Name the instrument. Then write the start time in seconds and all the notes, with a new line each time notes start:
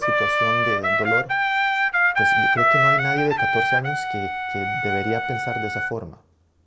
trumpet
0.01 D5
0.83 E5
1.04 F5
1.29 G5
1.92 F5
2.15 G5
2.56 E5
2.98 F#5
3.17 G5
3.30 A5
3.38 G5
3.84 F#5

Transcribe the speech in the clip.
situación de dolor, pues yo creo que no hay nadie de 14 años que, que debería pensar de esa forma.